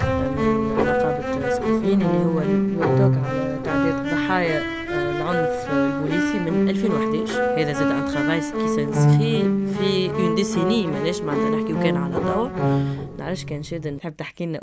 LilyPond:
\new Staff \with { instrumentName = "double bass" } { \time 4/4 \tempo 4 = 148 c'4 a4 b4 c'8 b8 | a8 g8 f4 g4 c4 | c'4 cis'4 d'4 e'4 | f'4 b4 cis'4 d'4 |
g4 a4 b4 cis'4 | d'4 a4 d4 g4 | gis4 a4 fis4 gis4 | a4 f4 fis4 cis4 | }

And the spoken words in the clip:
من نقابة صحفيين اللي هو الويب دوك على تعداد ضحايا العنف البوليسي من 2011 هذا زاد ان ترافاي كي سانسكري في اون ديسيني ماناش معناتها نحكيو كان على توا نعرفش كان شاد نحب تحكي لنا.